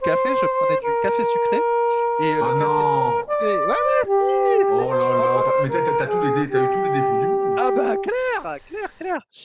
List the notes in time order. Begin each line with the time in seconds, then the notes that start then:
0.00 C5
0.81 A#4
3.27 D5
4.04 G4
4.88 C5
5.67 A#4
6.04 G#4
6.48 G4